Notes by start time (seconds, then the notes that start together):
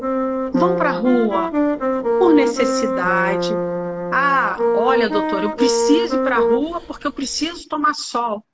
0.00 C4
0.53 F3
1.03 F4
1.29 E4
1.51 D4
1.80 C4
2.03 A#3
2.55 C4
3.03 F3
4.57 A#3
5.09 D#4
5.57 A#3
6.09 C4
6.34 A#3